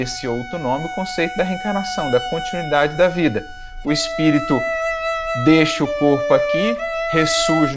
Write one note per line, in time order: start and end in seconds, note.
0.00 3.87 F#5
3.87 5.80 E5
5.84 6.78 D5
6.78 7.74 E5